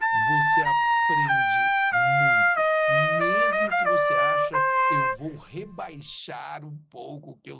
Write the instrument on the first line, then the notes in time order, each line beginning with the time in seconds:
trumpet
0.00 A5
0.64 A#5
1.27 G5
1.92 F5
2.56 D#5
3.20 D5
3.51 D#5
3.70 F5
3.85 D5
4.53 C5